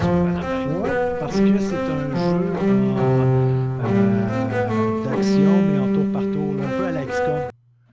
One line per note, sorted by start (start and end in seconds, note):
0.00 0.41 F3
0.41 0.84 C4
0.87 1.30 B3
1.31 1.70 G3
1.70 2.13 C4
2.13 2.56 F3
2.58 2.98 G3
2.98 3.84 C3
3.86 4.28 G3
4.28 4.49 C4
4.50 4.68 B3
4.68 5.11 A3
5.14 6.64 G3
6.64 7.07 C4
7.07 7.50 B3